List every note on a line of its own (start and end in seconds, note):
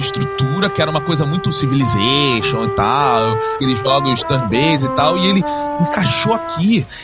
0.00 1.79 G4
1.80 2.39 F4
2.39 2.99 G4
2.99 3.59 A4
3.62 3.88 G4
3.88 4.18 F4
4.20 4.50 E4
4.52 4.79 D4
4.79 5.39 C4
5.39 5.99 D4
6.02 6.62 E4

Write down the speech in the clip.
estrutura, que era uma coisa muito Civilization e tal, aqueles jogos turn-based e tal, e ele encaixou aqui